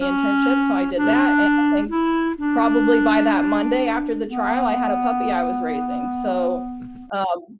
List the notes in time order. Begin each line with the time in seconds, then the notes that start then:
0.00 C#4
0.95 D4
1.87 E4
2.38 D4
4.26 B3